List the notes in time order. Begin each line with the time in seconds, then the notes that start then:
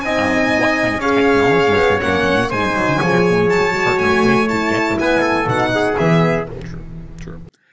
0.00 C4 D#4 D#5 G#5
0.97 C#4 G#4 C#5 F5
1.75 B3
1.98 A#3 C#4 F#5
2.49 G#3 D#4 C5 G#5
2.74 F#3
3.00 F3 G#4 C#5
3.49 F#3 A5
3.71 G#3 F#4
3.98 A3 G#5
4.48 E4 A5
4.99 B3 B4 G#5
5.21 A4
5.46 B2 D#4 F#5
5.75 G#4
5.97 E3 B3 E5